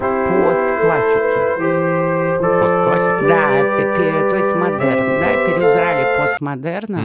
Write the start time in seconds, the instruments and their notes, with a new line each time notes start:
0.00 tuba C4, trombone E4, horn G4, trumpet C5
0.41 tuba B3
0.77 tuba A3, horn A4
1.20 horn B4
1.56 tuba E3, trombone G4, horn C5
2.39 tuba F3, trombone A4, trumpet D5
3.17 tuba G3, horn B4
3.23 trombone G4
4.78 tuba C4, horn C5, trumpet E5
5.23 tuba B3
5.60 tuba A3, trombone A4, trumpet F5